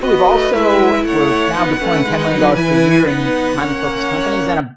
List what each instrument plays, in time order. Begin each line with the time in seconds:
0.00 cello B3, viola F#4, violin B4 D#5
0.31 cello A3
0.53 cello G#3, viola E4, violin E5
1.04 cello A3, violin C#5 F#5
1.53 cello B3, viola D#4, violin B4
1.79 cello A3, viola C#4
2.05 cello G#3, viola D#4
2.32 cello F#3
2.54 cello E3, viola E4, violin G#5
3.07 cello B3, viola D#4, violin F#5
3.57 cello A#3, viola C#4, violin C#5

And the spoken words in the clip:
We've also we're now deploying $10 million per year in climate focused companies and a